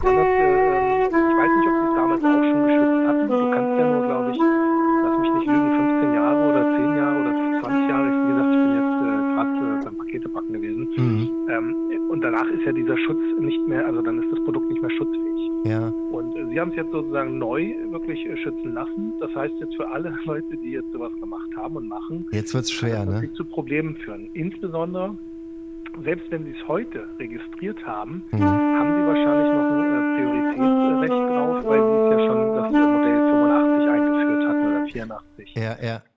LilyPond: \new Staff \with { instrumentName = "saxophone" } { \time 4/4 \tempo 4 = 55 fis'4 e'4 d'4 b4 | e'4 d'2 cis'4~ | cis'4 e'2.~ | e'1~ |
e'1~ | e'1~ | e'2 d'2 | c'8 b8 a4 d'2 | }